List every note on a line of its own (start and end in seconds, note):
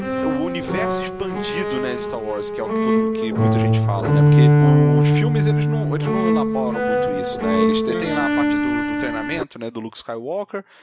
0.00 0.67 C4
0.69 1.35 F#3
1.35 2.69 G#3
2.69 3.36 A3
3.36 4.04 A2
4.06 6.06 D3
6.06 6.72 A3
6.72 7.40 B3
7.41 8.05 A3
8.05 9.40 D4